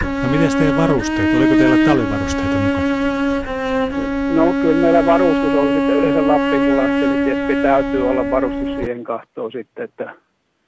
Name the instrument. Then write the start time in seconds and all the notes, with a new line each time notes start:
cello
0.02 C#4
0.99 D#4
1.97 C#4
3.45 C4
3.91 C#4